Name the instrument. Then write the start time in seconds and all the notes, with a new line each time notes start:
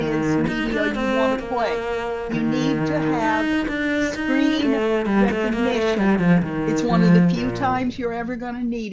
cello
0.00 D#3
0.47 D#4
0.72 D4
0.94 C4
1.39 A#3
2.33 D#3
3.21 D#4
3.68 D4
4.15 D#4
4.62 A3
5.05 G3
5.30 A3
5.53 A#3
5.75 A3
5.97 G3
6.19 F3
6.42 D#3
6.89 F3
7.35 A#2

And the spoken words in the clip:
is media you want to play, you need to have screen recognition. It's one of the few times you're ever going to need